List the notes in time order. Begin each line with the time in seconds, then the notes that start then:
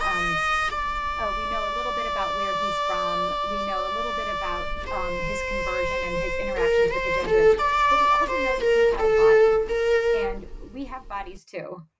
0.00 D#5
0.71 D5
4.86 C5
6.57 A#4
6.91 C5
7.27 A4
7.58 D5
8.28 C5
8.61 A#4
8.98 A4
9.68 A#4